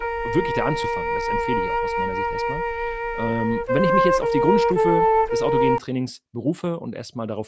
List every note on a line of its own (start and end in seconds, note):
0.00 3.66 A#4
3.67 4.20 C5
4.21 4.73 A#4
4.74 5.27 A4
5.29 5.78 A#4